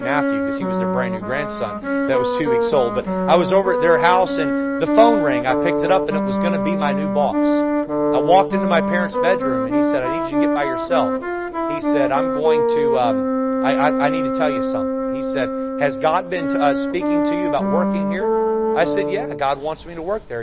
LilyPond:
\new Staff \with { instrumentName = "bassoon" } { \time 4/4 \tempo 4 = 99 cis'4 fis4 gis4 cis'8 b8 | ais8 gis8 fis4 b4 cis'4 | d'4 d4 g2 | d'4 d4 g4 b8 c'8 |
d'8 e'8 d'8 e'8 c'8 f'8 e'8 d'8 | c'8 ais4 c'2~ c'8~ | c'2. cis'4 | d'4 g4 a4 d4 | }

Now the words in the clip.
Matthew because he was their brand new grandson that was two weeks old. But I was over at their house and the phone rang. I picked it up and it was going to be my new boss. I walked into my parents' bedroom and he said, I need you to get by yourself. He said, I'm going to, um, I, I, I need to tell you something. He said, Has God been to, uh, speaking to you about working here? I said, Yeah, God wants me to work there.